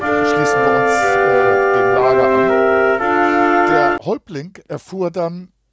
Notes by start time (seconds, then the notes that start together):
0.00 D4 A4 D5 F5
0.50 C4
1.00 B3 G4
2.01 C4 C5 E5
2.49 A#4
2.98 D4 F4 A4 F5